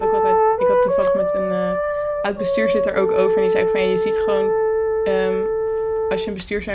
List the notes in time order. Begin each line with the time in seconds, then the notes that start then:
0.00 A4
0.58 B4
0.87 C#5
1.16 D5
2.35 C#5
2.92 A4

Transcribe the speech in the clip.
ook altijd. Ik had toevallig met een uh, oud bestuurzitter ook over. En die zei van ja, je ziet gewoon. Um, als je een bestuursjaar